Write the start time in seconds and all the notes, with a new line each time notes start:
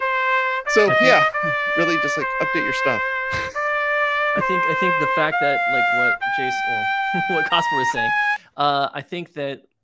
0.00 C5
0.65 D5
0.87 D#5
1.33 D5
2.20 C5
3.54 D5
4.40 C5
5.31 F5
6.20 G5
7.50 A#5
7.95 G#5